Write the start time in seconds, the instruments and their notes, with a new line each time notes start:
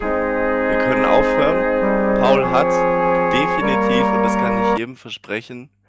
0.00 bassoon G#3, horn C4, flute D#4, trumpet G#4
1.80 bassoon G3
2.40 bassoon F3, flute G#4, trumpet C#5
3.60 bassoon G3, horn A#3, flute A#4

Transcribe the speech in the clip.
Wir können aufhören. Paul hat definitiv, und das kann ich jedem versprechen,